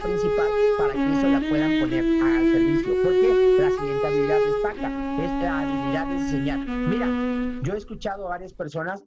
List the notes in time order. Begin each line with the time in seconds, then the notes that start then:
0.00 G#4
0.94 C#4
1.41 D#4
1.90 E4
2.83 F#4
3.77 G#4
4.77 C#4
6.66 B3